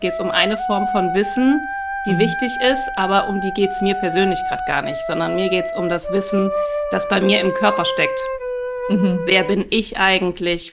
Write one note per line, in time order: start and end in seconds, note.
0.00 0.57 E5
0.57 1.17 F#5
1.21 3.59 G5
3.59 4.79 F#5
4.80 6.00 E5
6.02 7.21 D5
7.21 8.38 C5
8.38 9.58 B4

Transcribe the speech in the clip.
geht es um eine Form von Wissen, die mhm. wichtig ist, aber um die geht's mir persönlich gerade gar nicht, sondern mir geht's um das Wissen, das bei mir im Körper steckt. Mhm. Wer bin ich eigentlich?